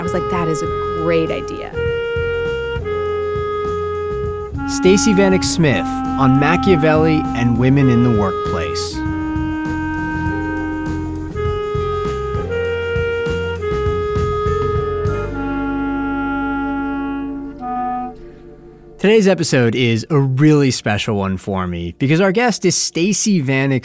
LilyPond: \new Staff \with { instrumentName = "clarinet" } { \time 4/4 \tempo 4 = 106 gis'2. ais'4~ | ais'4 gis'2. | cis'2 c'2~ | c'4.~ c'16 gis'2 dis'16~ |
dis'1 | gis'2 ais'2 | gis'2. cis'4~ | cis'2. b4 | }